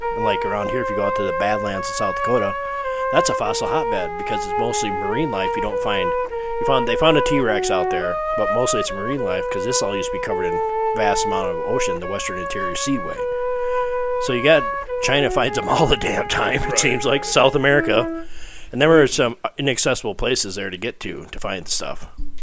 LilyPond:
\new Staff \with { instrumentName = "flute" } { \time 4/4 \tempo 4 = 105 ais'4 c''2 cis''4~ | cis''4 c''4 ais'4 gis'4~ | gis'4 ais'4 b'4 ais'4 | b'4 fis'4 dis''4. cis''8 |
b'2 a'2 | b'4 cis''2 b'4~ | b'4 cis''4 b'8 fis'8 gis'4~ | gis'2. e'4 | }